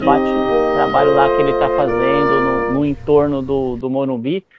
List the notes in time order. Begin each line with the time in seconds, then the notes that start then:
0.00 C4 D#4 G4 D#5
0.48 A#3
0.93 A3 F4 C5
1.85 A#3 A#4 D5